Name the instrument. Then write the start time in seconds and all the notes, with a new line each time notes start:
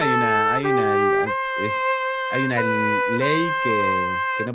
trumpet
0.00 A4
0.63 G4
1.26 C5
2.55 B4
3.20 C5